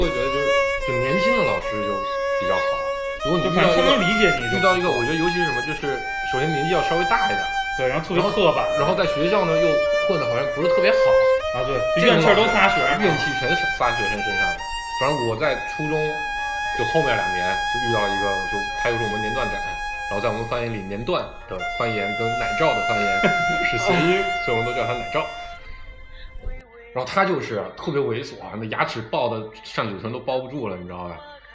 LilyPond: \new Staff \with { instrumentName = "violin" } { \time 4/4 \tempo 4 = 75 cis''4 c''4 cis''2 | dis''4 f''8 fis''8 gis''4~ gis''16 g''8.~ | g''2~ g''16 dis''4 d''8.~ | d''4~ d''16 c''4 dis''4 f''8.~ |
f''16 g''4 gis''8 g''8 ais''4 gis''8.~ | gis''1~ | gis''2. f''4~ | f''1 | }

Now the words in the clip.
我觉得就是就年轻的老师就比较好。如果你就反正他能理解你遇到一个，我觉得尤其是什么，就是首先年纪要稍微大一点，对，然后特别刻板，然后在学校呢又混的好像不是特别好，啊，对，怨气儿都撒学生怨气全是撒学生身上了。反正我在初中就后面两年就遇到一个，就他又是我们年段长，然后在我们方言里，年段的方言跟奶罩的方言是谐音，所以我们都叫他奶罩。然后他就是特别猥琐，那牙齿爆的上嘴唇都包不住了，你知道吧？